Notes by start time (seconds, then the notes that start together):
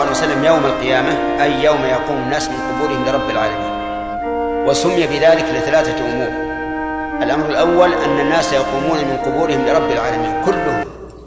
0.00 C4 D#4 G4 D#5
0.44 C5
0.82 D4 F4 A#4 F5
1.68 D#4 G5
2.50 C4 C5
3.34 G#3 F5
4.17 A#3 D4 A#4
5.01 D#3 D#4 G5
6.67 D#4
7.09 D4
7.53 C4 C5
7.92 A#3
8.33 G#3 F5
8.76 F3
9.18 A#3 D4 A#4
10.01 D#3 D#4 G5
10.42 F3 A4 F5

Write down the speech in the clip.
عليه وسلم يوم القيامة أي يوم يقوم الناس من قبورهم لرب العالمين وسمي بذلك لثلاثة أمور. الأمر الأول أن الناس يقومون من قبورهم لرب العالمين كلهم